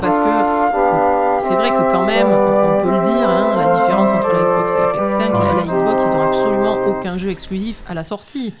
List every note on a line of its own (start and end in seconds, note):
0.00 0.72 D4
0.00 0.71 F4
0.00 0.70 A4
0.00 1.43 F5
0.70 1.42 B3
0.70 1.41 D4
0.70 3.53 G4
1.42 2.12 C4
1.42 2.11 C4
1.42 2.14 E5
2.11 2.84 G3
2.11 2.82 B3
2.11 2.85 D5
2.82 4.23 C4
2.82 3.19 C4
2.82 3.55 E5
3.19 3.52 B3
3.52 3.88 A3
3.52 4.95 C5
3.52 3.90 F5
3.89 4.24 G3
3.89 4.22 E5
4.22 4.96 F3
4.22 4.94 A4
4.22 5.63 D5
4.95 5.67 G3
4.95 5.31 G4
4.95 5.66 B4
5.31 5.66 F4
5.66 7.09 C3
5.66 7.07 D#4
5.66 7.09 G4
5.66 7.09 C5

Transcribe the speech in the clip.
parce que mm, c'est vrai que quand même, on, peut le dire, hein, la différence entre la Xbox et la PS5, Ouais. la, la Xbox, ils ont absolument aucun jeu exclusif à la sortie.